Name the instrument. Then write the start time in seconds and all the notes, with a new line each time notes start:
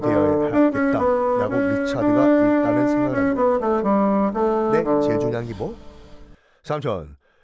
bassoon
0.00 D3
0.51 D4
0.71 C#4
0.97 B3
1.48 C#4
1.99 D4
3.11 C#4
3.35 B3
3.60 A3
3.82 G3
4.33 A3
4.83 D3